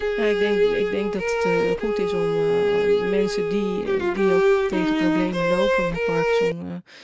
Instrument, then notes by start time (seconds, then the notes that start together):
violin
0.00 G#4
1.18 A#4
1.79 G#4
3.85 G4
4.00 F4
4.16 G4
4.72 D#4
5.32 C5
5.94 A#4